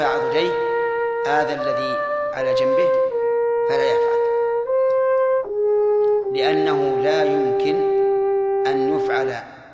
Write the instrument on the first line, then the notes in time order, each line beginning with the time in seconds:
horn
0.01 A#4
1.57 D5
2.37 C5
3.10 A#4
4.65 C5
5.44 G#4
6.22 G4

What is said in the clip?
عضديه هذا الذي على جنبه فلا يفعل. لأنه لا يمكن أن يفعل